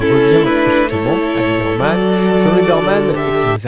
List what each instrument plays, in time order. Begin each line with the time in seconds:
0.00 cello A3, viola C#4, violin E4 A4
0.44 viola D4, violin B4
0.88 viola E4, violin A4 C#5
1.79 cello F#3, viola F#4, violin D5
2.70 cello D3
3.13 viola G4, violin E5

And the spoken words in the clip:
revient justement à Lieberman. Selon Lieberman, qui nous